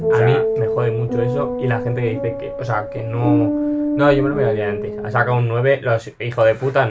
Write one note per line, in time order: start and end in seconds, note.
0.00 1.07 A3
1.09 2.12 B3
2.12 3.19 C#4
3.23 4.30 D4
4.31 5.39 G#3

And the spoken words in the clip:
O A mí me jode mucho eso y la gente que dice que, o sea, que no... No, yo me lo miraría antes. Ha sacado un 9, los hijos de puta no.